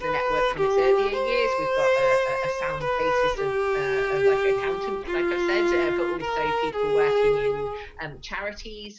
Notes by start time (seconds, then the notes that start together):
0.00 B4
0.56 G4
1.12 C5
2.80 B4
3.36 G4
5.07 F4
6.20 A#4
6.72 G#4